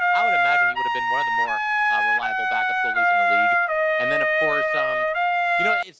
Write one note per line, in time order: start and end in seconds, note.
0.00 0.73 F5
0.75 1.47 A#5
1.47 2.20 G#5
2.22 2.94 F#5
2.94 3.68 F5
3.68 5.14 D#5
5.14 5.83 F5